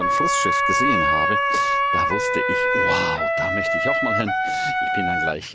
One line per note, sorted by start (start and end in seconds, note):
0.00 2.09 C#5
2.09 3.17 B4
3.17 4.24 E5
4.26 5.33 F#5